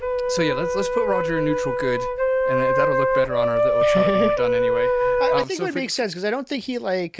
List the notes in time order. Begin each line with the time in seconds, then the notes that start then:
0.00 B4
2.17 C5
3.28 D5
4.37 B4